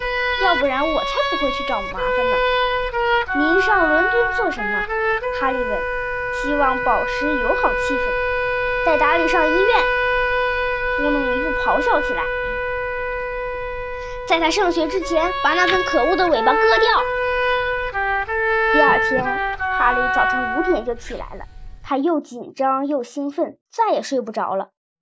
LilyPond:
\new Staff \with { instrumentName = "oboe" } { \time 4/4 \tempo 4 = 92 b'4 cis''2 b'4~ | b'8 ais'8 fis'2 gis'8 a'8 | b'1~ | b'1~ |
b'1~ | b'2. cis''4~ | cis''4 a'4 b'4. g'8 | a'4. g'8 fis'2 | }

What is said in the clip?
要不然我才不会去找麻烦呢。您上伦敦做什么？哈利问。希望保持友好气氛，带达里上医院。糊弄姨父咆哮起来，在他上学之前，把那根可恶的尾巴割掉。第二天，哈利早晨五点就起来了，他又紧张又兴奋，再也睡不着了。